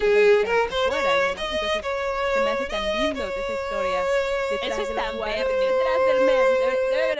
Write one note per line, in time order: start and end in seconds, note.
0.00 0.45 G#4
0.45 0.67 A#4
0.70 0.90 C5
0.90 1.35 C#5
1.37 1.81 D#5
1.82 2.69 C#5
2.69 3.13 D#5
3.14 5.36 C#5
5.36 7.14 C5